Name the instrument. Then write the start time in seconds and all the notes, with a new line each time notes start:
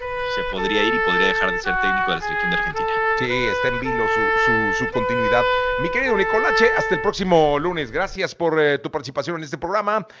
oboe
0.00 B4
0.56 A4
1.63 F#4
2.20 G#4
2.73 A4
3.28 B4
3.84 A4
4.93 B4
6.05 A4